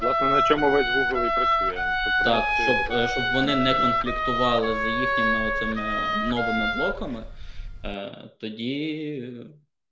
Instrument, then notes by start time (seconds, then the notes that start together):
oboe
0.00 E5
0.56 F#5
1.14 E5
1.75 F#5
2.32 G#5
2.90 F#5
3.46 E5
4.05 D#5
4.62 C#5
5.75 D#5
6.35 F5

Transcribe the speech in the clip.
Власне, на чому весь Google і працює, щоб так, щоб е, щоб вони не конфліктували з їхніми оцими новими блоками, е, тоді